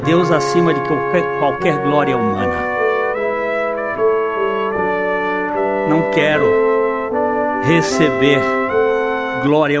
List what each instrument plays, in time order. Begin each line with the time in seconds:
0.00 tuba C#3, trombone F4, horn G#4, trumpet C#5
1.58 tuba F#3, trombone F#4, horn A#4
2.37 tuba B3, horn B4, trumpet D5
2.76 tuba A3
3.13 tuba G#3, trombone E4, trumpet E5
3.76 trumpet D5
3.94 tuba A3, horn A4, trumpet C#5
4.35 tuba G3
4.71 tuba F#3, trombone D4, trumpet D5
5.53 tuba G3, horn B4, trumpet E5
6.30 trombone C4, horn A4
6.36 tuba A3
7.10 tuba B3, trombone D4, trumpet D5
7.51 horn G4
7.89 tuba C4, trombone C4, trumpet E5
8.69 tuba A3, horn A4, trumpet F#5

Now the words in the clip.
Deus acima de qualquer, glória humana. Não quero receber glória